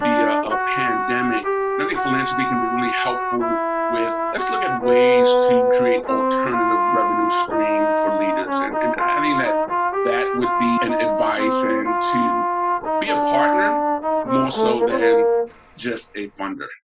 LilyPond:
\new Staff \with { instrumentName = "trombone" } { \time 4/4 \tempo 4 = 124 d'4 fis'2 g'4 | fis'2. e'4~ | e'4 fis'4 b2~ | b8 c'4 f'2 dis'8~ |
dis'4. cis'8 dis'8 f'4 dis'8 | f'8 g'4 f'4 dis'4 c'8~ | c'8 f'2 dis'8 d'4~ | d'4 dis'8 c'8 a8 ais16 c'16 ais4 | }